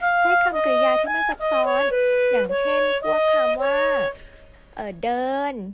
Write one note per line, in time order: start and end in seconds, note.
0.00 0.52 F5
0.52 1.06 D#5
1.06 1.33 G#5
1.39 1.65 D#5
1.65 1.91 C#5
1.91 2.46 B4
2.48 3.01 C#5
3.01 3.57 D#5
3.59 4.14 C#5